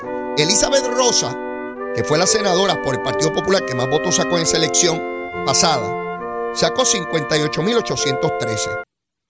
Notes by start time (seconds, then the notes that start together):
0.00 B3 D4 F#4 B4
1.75 G4 B4 D5
2.24 A3
2.67 B3 D4 G4
3.12 G3
3.55 C4 D#5
4.42 A3 F4 F5
5.30 F3 F4 A4
6.17 A#3 A#4 D5
7.96 A3 C5 F5